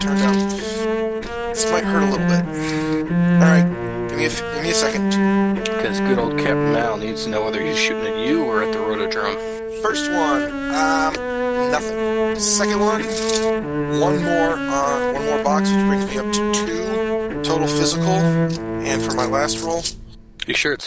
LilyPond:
\new Staff \with { instrumentName = "cello" } { \time 4/4 \tempo 4 = 97 g4 a4 ais8 a8 g8 f8 | dis4 f4 ais,4 ais8 a8 | g4 a8 g8 d4 a4~ | a1 |
d'4 cis'4 b4 a4 | gis4 a4 d4 d'8 cis'8 | b8 a8 g4 gis4 a4 | d4 e4 a,2 | }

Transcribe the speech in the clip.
turned out. This might hurt a little bit. Alright, give me a f- give me a second. Because good old Captain Mal needs to know whether he's shooting at you or at the rotodrone. First one, um, nothing. Second one, one more, uh, one more box, which brings me up to two total physical. And for my last roll, You sure it's